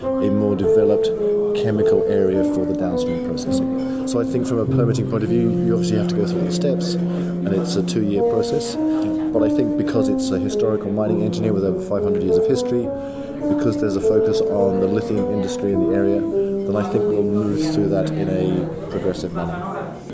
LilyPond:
\new Staff \with { instrumentName = "tuba" } { \time 4/4 \tempo 4 = 103 c'4 a4 gis4 a4 | d'4 b4 c'2 | c4 f2.~ | f2 ais4 dis'4 |
d'4 c'4 gis4 f4 | fis8 gis8 a8 b8 cis'4 d'4 | a4 ais4 b4 e'4 | g4 gis4 dis2 | }